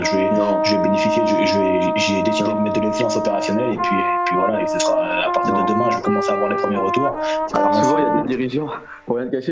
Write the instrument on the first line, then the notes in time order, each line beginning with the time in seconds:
trombone
0.00 D#4
3.77 F4
4.52 D#4
5.25 F4
6.03 G4
6.74 F4
7.13 D#4
7.51 D4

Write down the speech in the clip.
je vais je vais bénéficier je, vais j'ai décidé de mettre de l'excellence opérationnelle et puis et puis voilà et ce sera à partir de demain je vais commencer à avoir les premiers retours. Alors souvent il y a des dirigeants pour rien cacher